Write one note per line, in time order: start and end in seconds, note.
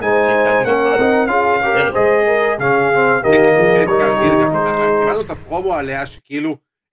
0.00 0.64 G#3
0.00 0.65 D#4
0.00 0.67 C5
0.00 0.65 G#5
0.64 0.96 A#3
0.64 0.97 C#4
0.64 1.30 A#4
0.64 1.26 F#5
0.98 1.26 C4
0.98 1.28 D#4
1.26 1.91 C#4
1.26 1.60 F4
1.26 1.62 G#4
1.26 1.91 F5
1.62 1.94 G4
1.62 1.91 A#4
1.91 2.58 G#3
1.91 2.58 G#4
1.91 2.24 C5
1.91 2.59 D#5
2.26 2.57 A#4
2.57 3.23 C#3
2.57 2.93 C#4
2.57 3.21 G#4
2.57 3.23 F5
2.93 3.22 C4
3.21 3.56 D#3
3.21 3.87 A#3
3.21 3.53 G4
3.21 3.86 D#5
3.56 3.86 F3
3.56 3.88 G#4
3.86 4.19 G3
3.86 5.18 D#4
3.86 4.16 A#4
3.86 4.50 C#5
4.16 4.48 G4
4.22 4.51 D#3
4.51 5.15 G#3
4.51 5.16 G#4
4.51 5.18 C5